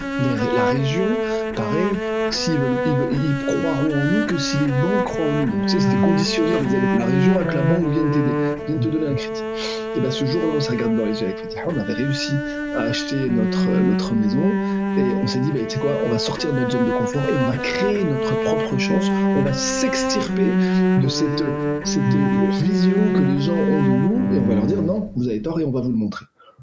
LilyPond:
\new Staff \with { instrumentName = "cello" } { \time 4/4 \tempo 4 = 77 cis'8 b8 a4 gis8 a8 b4 | cis'4 d'8 cis'8 b8 a8 g4 | a8 g8 fis8 e8 d4 a4~ | a2. d'4~ |
d'4 fis4 g2 | a4 b4 c'8 b8 a4 | g4 c'4 fis4 d4 | g4 fis4 g4 g,4 | }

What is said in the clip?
Les, la région, pareil, s'ils veulent, ils, ils, croiront en nous que si les banques croient en nous. Donc, tu sais, c'était conditionné les aides de la région à que la banque vienne t'aider, vienne te donner un crédit. Et ben, ce jour-là, on s'est regardé dans les yeux avec Fatiha, on avait réussi à acheter notre, notre maison et on s'est dit, bah, tu sais quoi, on va sortir de notre zone de confort et on va créer notre propre chance. On va s'extirper de cette, cette vision que les gens ont de nous et on va leur dire, non, vous avez tort et on va vous le montrer.